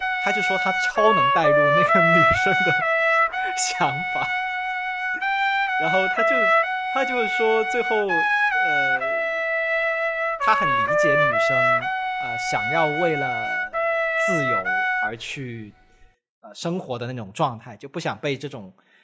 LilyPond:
\new Staff \with { instrumentName = "trumpet" } { \time 4/4 \tempo 4 = 127 fis''2 cis''4 d''4 | e''4 fis''4 e''4 fis''4~ | fis''2. g''4 | fis''4 e''4 fis''2~ |
fis''4 gis''4 fis''4 e''4~ | e''2 cis''4 d''4 | e''4 fis''2.~ | fis''4 e''2 fis''4 | }